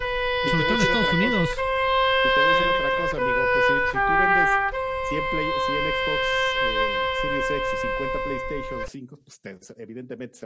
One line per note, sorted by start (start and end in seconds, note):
0.00 1.56 B4
1.56 3.14 C5
3.17 3.94 B4
3.94 4.72 G4
4.72 8.86 C5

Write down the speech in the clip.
Sobre todo en Estados Unidos. Y te voy a decir otra cosa, amigo. Pues si, si tú vendes 100, Play, 100 Xbox eh, Series X y 50 PlayStation 5, pues te- evidentemente se